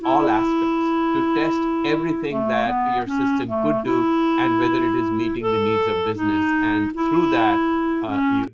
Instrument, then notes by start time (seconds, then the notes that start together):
clarinet
0.00 E4
2.30 A3
2.65 B3
3.06 C#4
3.47 A3
3.84 E4
5.40 A4
6.15 D#4
6.94 E4
8.07 C#4